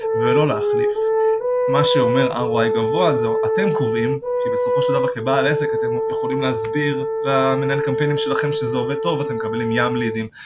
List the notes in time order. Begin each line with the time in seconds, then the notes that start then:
0.00 A4
0.48 G#4
0.94 A4
1.40 B4
2.37 A4
4.22 B4
5.16 A4